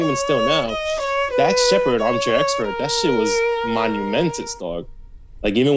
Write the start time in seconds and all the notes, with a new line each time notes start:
0.00 C#5
0.68 D#5
0.98 C#5
1.30 B4
1.99 C#5
2.63 A#4